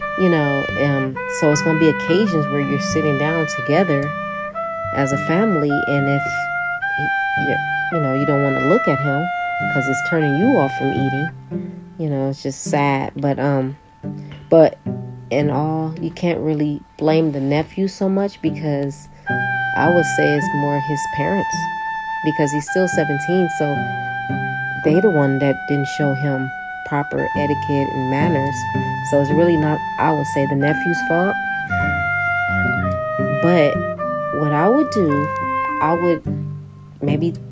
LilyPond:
\new Staff \with { instrumentName = "trumpet" } { \time 4/4 \tempo 4 = 53 d''4 b'4 d''2 | e''4 f''4 g''4 e''4 | f''4 g''4 a''2~ | a''1~ |
a''4 g''4 a''2 | g''2 fis''2 | a''2. g''4 | f''4 dis''4 d''4 c''4 | }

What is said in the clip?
you know um so it's gonna be occasions where you're sitting down together as a family and if he, you, you know you don't want to look at him because it's turning you off from eating you know it's just sad. But um but in all you can't really blame the nephew so much because i would say it's more his parents because he's still 17 so they the one that didn't show him proper etiquette and manners so it's really not i would say the nephew's fault Yeah, I agree. but what I would do, I would maybe